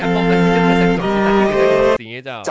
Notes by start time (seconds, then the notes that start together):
0.00 F3 C4 A4 F5
0.98 G3 G4 A#4 D#5
1.50 A3 C5